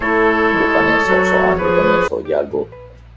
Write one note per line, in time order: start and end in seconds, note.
0.00 0.53 A3
0.00 1.05 E4
0.00 1.57 A4
0.00 2.07 C#5
0.53 1.05 G#3
1.05 1.58 F#3
1.05 1.57 F#4
1.57 2.08 F3
1.57 2.08 G#4
1.57 2.08 B4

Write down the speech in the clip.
Bukannya sok-sokan bukannya sok jago.